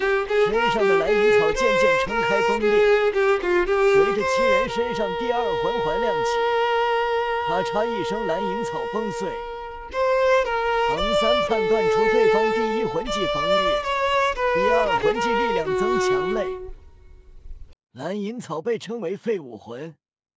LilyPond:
\new Staff \with { instrumentName = "violin" } { \time 4/4 \tempo 4 = 115 g'8 gis'8 ais'8 g'8 gis'4 c''4 | ais'4 gis'4 g'8 f'8 g'4 | c''4 ais'2.~ | ais'1~ |
ais'2. c''4 | ais'4 d''4 a'2~ | a'4 d''4. cis''4 b'8~ | b'8 ais'16 gis'16 ais'4 fis'2 | }